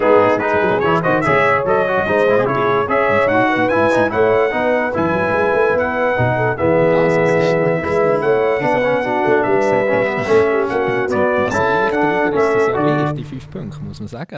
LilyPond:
<<
  \new Staff \with { instrumentName = "trumpet" } { \time 4/4 \tempo 4 = 146 gis'4 b'4 cis''8 dis''8 e''4 | dis''2 cis''4 e''4 | fis''4 gis''4 fis''2 | gis''2 fis''2 |
e''1 | fis''2. e''4~ | e''2 fis''4 d''4 | a''4 fis''4 e''4 d''4 | }
  \new Staff \with { instrumentName = "horn" } { \time 4/4 dis'4 gis'4. c''8 cis''4~ | cis''4 c''4 gis'4 cis''4~ | cis''8 b'4. cis''4 b'4~ | b'2.~ b'8 a'8 |
gis'2. b'4 | cis''4 b'4 fis'4 b'4~ | b'4 a'8 g'8 fis'2 | a'1 | }
  \new Staff \with { instrumentName = "trombone" } { \time 4/4 b4 dis'4 e'8 fis'8 gis'4 | a'8 fis'8 dis'8 e'16 gis'16 e'4 gis'4 | fis'4 e'8 dis'8 e'4 dis'4 | e'2. dis'4 |
b2. e'4~ | e'4 d'8 cis'8 d'2 | cis'8 b8 cis'2 b4 | e'4 d'4 cis'4 fis'4 | }
  \new Staff \with { instrumentName = "tuba" } { \time 4/4 gis4. fis8 e8 dis8 cis4 | fis4 gis4 cis4 cis'4 | dis'4 e'4 a4 b4 | e8 fis8 gis8 a8 b4 b,4 |
e2. gis4 | a4 b4. a8 g4~ | g4 a4 ais4 b4 | cis'4 d'4 a4 d4 | }
>>